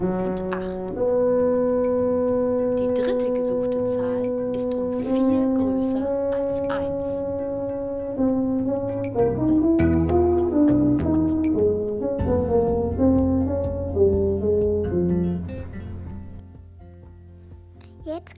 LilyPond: \new Staff \with { instrumentName = "tuba" } { \time 4/4 \tempo 4 = 125 fis2 b2~ | b1~ | b2~ b8 c'4.~ | c'8 cis'2.~ cis'8~ |
cis'4 c'4 cis'4 ais8 dis'8 | e'4 f'4 d'4 dis'4 | gis4 cis'8 b8 ais4 c'4 | cis'4 g4 gis4 f4 | }